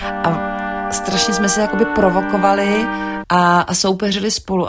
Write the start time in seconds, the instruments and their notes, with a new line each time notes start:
0.00 bassoon G3, clarinet A#3, oboe D4, flute G4
1.10 bassoon D#3, oboe G4
1.61 bassoon D3, clarinet D4, oboe F#4, flute A4
2.15 bassoon G3, oboe G4, flute A#4
2.67 clarinet D#4